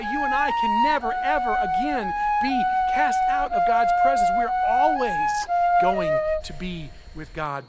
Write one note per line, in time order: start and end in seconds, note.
0.00 0.48 G#5
0.48 0.97 A#5
1.00 1.99 F#5
1.99 2.48 G#5
2.48 3.47 F#5
3.48 4.45 F5
4.45 4.95 F#5
4.95 5.45 G#5
5.47 5.93 F5
5.93 6.42 D#5